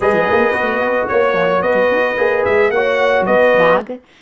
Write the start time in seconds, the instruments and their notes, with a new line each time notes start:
0.00 tuba G#3, trombone G#4, horn B4, trumpet D#5
0.30 tuba A#3
0.52 tuba B3, trombone F#4
1.07 tuba A#3, trumpet C#5, horn C#5
1.61 tuba B3, horn B4, trumpet D#5
2.17 tuba A#3, trombone G#4
2.45 tuba G#3, trumpet E5
2.69 tuba A#3, trombone F#4, horn C#5, trumpet F#5
3.25 tuba B3, horn B4, trumpet D#5